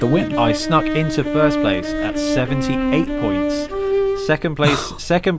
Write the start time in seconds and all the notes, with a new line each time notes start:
0.00 D#4
0.30 D4
0.59 D#4
1.23 D4
1.82 D#4
2.13 D4
2.45 C4
3.06 D4
3.69 G4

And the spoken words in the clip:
the win. I snuck into first place at 78 points. Second place, second